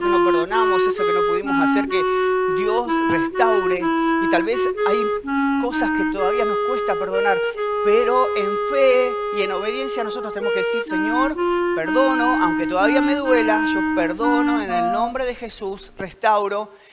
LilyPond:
\new Staff \with { instrumentName = "clarinet" } { \time 4/4 \tempo 4 = 127 f'4 fis'4 gis'4 cis'4 | fis'2 e'4 fis'4 | e'4. fis'8 gis'4 cis'4 | dis'4 gis'2 ais'4 |
gis'1~ | gis'2 ais'4 dis'4 | f'4 dis'2 d'4 | dis'2 d'4 ais4 | }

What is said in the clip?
que no perdonamos, eso que no pudimos hacer que Dios restaure. Y tal vez hay cosas que todavía nos cuesta perdonar, pero en fe y en obediencia nosotros tenemos que decir, Señor, perdono, aunque todavía me duela, yo perdono en el nombre de Jesús, restauro